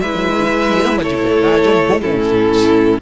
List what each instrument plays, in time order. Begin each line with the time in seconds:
0.00 cello G#3, viola E4, violin B4 E5
1.02 cello A3, violin A4 C#5
2.01 cello A2, viola C#4, violin E4 A4